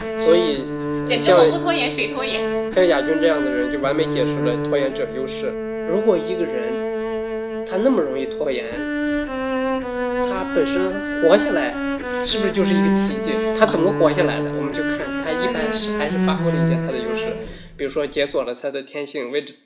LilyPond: \new Staff \with { instrumentName = "cello" } { \time 4/4 \tempo 4 = 110 a4 d2. | a4 d'2 d4~ | d4 a2.~ | a1 |
d'4 c'4 b4 cis'4 | d'4. cis'8 b8 a8 g4 | a4 d2 d'8 cis'8 | b8 a8 gis8 fis8 e4 a4 | }